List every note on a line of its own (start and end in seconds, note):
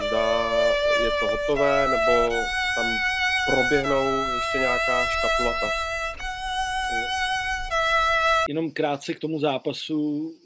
0.00 1.54 D5
1.56 2.30 E5
2.30 3.83 F#5
3.83 6.14 E5
6.19 7.70 F#5
7.70 8.47 E5